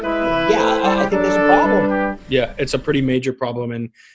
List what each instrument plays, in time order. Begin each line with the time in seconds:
0.00 bassoon G#3, clarinet E4, oboe B4, flute E5
0.28 bassoon E3
0.52 bassoon A3, flute C5
0.82 bassoon G3, oboe A4
0.96 oboe G4
1.09 bassoon F#3, clarinet D4, oboe A4, flute D5
1.39 bassoon D3
1.61 bassoon G3, flute B4
1.89 oboe G4